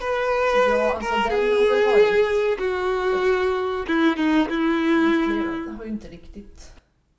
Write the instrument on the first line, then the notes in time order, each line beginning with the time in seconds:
violin
0.00 B4
1.00 A#4
1.29 G#4
2.58 F#4
3.87 E4
4.16 D#4
4.48 E4